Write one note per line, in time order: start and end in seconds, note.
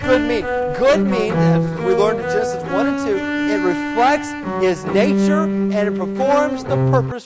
0.01 0.41 D4
0.41 0.86 B3
0.92 1.09 G3
1.09 1.31 F#3
1.33 1.77 E3
1.78 2.21 A#3
2.21 2.65 B3
2.67 3.12 C#4
3.12 4.43 D4
4.43 4.88 F#3
4.89 6.22 G3
6.22 6.66 C4
6.67 7.11 C3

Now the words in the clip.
good mean? Good means, as we learned in Genesis 1 and 2, it reflects his nature and it performs the purpose